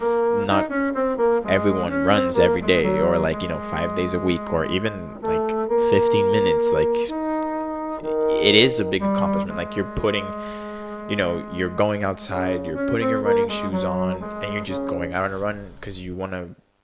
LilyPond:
\new Staff \with { instrumentName = "bassoon" } { \time 4/4 \tempo 4 = 127 ais4 dis'8 cis'8 c'8 ais8 gis4 | cis'8 c'8 ais8 gis8 fis4 gis4~ | gis2. a4 | ais2. dis'4~ |
dis'4 dis2 g4 | gis1~ | gis2 cis4 cis'8 c'8 | ais8 gis8 fis4 gis4 cis4 | }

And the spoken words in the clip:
not everyone runs every day or like you know five days a week or even like 15 minutes like it is a big accomplishment like you're putting you know you're going outside you're putting your running shoes on and you're just going out on a run because you want to